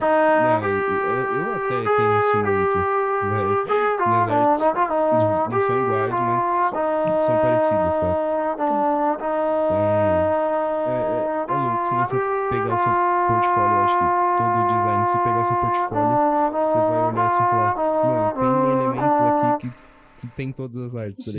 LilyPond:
\new Staff \with { instrumentName = "trombone" } { \time 4/4 \tempo 4 = 98 dis'4 g'2 gis'4 | g'2 gis'8 f'8 d'8 dis'16 f'16 | dis'4 g'4 f'4 dis'4~ | dis'2 d'4 dis'4~ |
dis'2~ dis'8. f'4 g'16~ | g'8. f'2.~ f'16~ | f'2 d'4 dis'4 | f'4 dis'4 c'4 d'4 | }